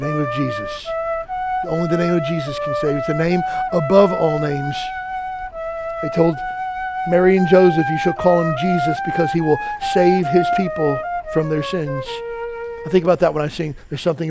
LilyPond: \new Staff \with { instrumentName = "flute" } { \time 4/4 \tempo 4 = 147 d''2 e''4 fis''4 | e''2 d''4 e''4 | fis''4 e''2 fis''4~ | fis''4. e''2 fis''8~ |
fis''2 g''2 | dis''4 f''4 g''4 gis''4 | g''4 f''4 dis''4 f''8 dis''8 | cis''4 c''8 ais'2~ ais'8 | }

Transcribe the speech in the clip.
name of Jesus. Only the name of Jesus can save. It's the name above all names. They told Mary and Joseph, you shall call him Jesus because he will save his people from their sins. I think about that when I sing. There's something